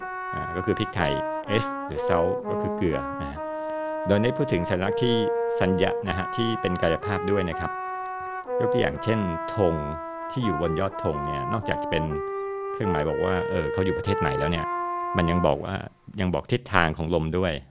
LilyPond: \new Staff \with { instrumentName = "trombone" } { \time 4/4 \tempo 4 = 124 fis'2 dis'4 cis'4 | b4 gis4 cis'4 dis'4~ | dis'2 ais2~ | ais8 fis'2 gis'4 fis'8~ |
fis'4. b4 e'4.~ | e'4. f'8 g'8 e'8 f'4 | d'4 g'4. a'8 ais'4~ | ais'4 a'4 f'2 | }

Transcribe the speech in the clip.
ก็คือพริกไทย S หรือ salt ก็คือเกลือนะฮะ โดยได้พูดถึงสัญลักษณ์ที่สัญญานะฮะที่เป็นกายภาพด้วยนะครับยกตัวอย่างเช่นธงที่อยู่บนยอดธงเนี่ยนอกจากจะเป็นเครื่องหมายบอกว่าเออเขาอยู่ประเทศไหนแล้วเนี่ยมันยังบอกว่ายังบอกทิศทางของลมด้วย